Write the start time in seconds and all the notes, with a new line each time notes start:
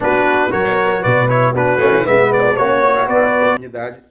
0.00 B3 D4 F#4 B4
0.49 F#3 F#4 A#4 C#5
1.01 B2 B4 D5
1.29 E4 C#5
1.52 B3 D4 F#4 B4
1.77 A3 C#4
2.04 G#3 B3 B4 E5
2.33 D5
2.54 A#3 F#4 C#5
3.05 B3 B4 D5